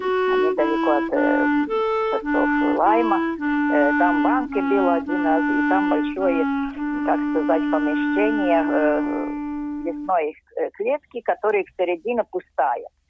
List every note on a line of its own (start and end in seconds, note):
0.00 0.55 F#4
0.55 1.11 E4
1.11 1.67 D4
1.67 2.22 A4
2.22 2.78 D4
2.82 3.37 E4
3.37 4.48 D4
4.48 5.04 C#4
5.04 6.16 D4
6.16 6.72 C#4
6.74 10.10 D4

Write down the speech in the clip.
недалеко от э, часов Лайма. Э, там банки было один раз, и там большое, как сказать, помещение э, лесной э, клетки, которая в середине пустая.